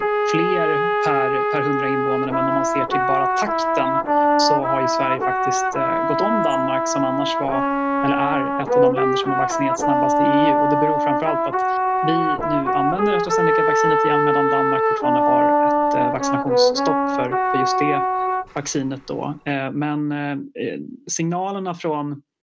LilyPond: \new Staff \with { instrumentName = "trombone" } { \time 4/4 \tempo 4 = 104 gis'1 | e'4 fis'4 e'4 d'4 | e'4 fis'4 e'2~ | e'4 cis'2 b8 g'8 |
fis'8 e'8 d'2~ d'8 e'8 | fis'4. e'8 fis'8 gis'8 a'4~ | a'2 d'2 | cis'8 b8 cis'4 fis'2 | }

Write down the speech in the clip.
fler per, per 100 invånare men om man ser till bara takten så har ju Sverige faktiskt eh, gått om Danmark som annars var eller är ett av de länder som har vaccinerat snabbast i EU och det beror framförallt på att vi nu använder AstraZeneca-vaccinet igen medan Danmark fortfarande har ett eh, vaccinationsstopp för, för just det vaccinet. Då. Eh, men eh, eh signalerna från